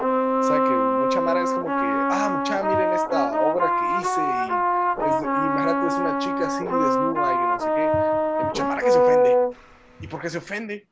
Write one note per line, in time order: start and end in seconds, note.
0.00 1.65 C4
1.65 2.60 C#4
2.61 3.08 D#4
3.10 3.31 C#4
3.31 3.55 D#4
3.58 4.02 F4
4.02 4.49 F#4
4.49 4.96 F4
5.00 5.22 D#4
5.22 6.65 C#4
6.69 7.15 C4
7.15 7.60 F4
7.60 8.55 D#4
8.57 8.80 C#4
8.80 9.51 B3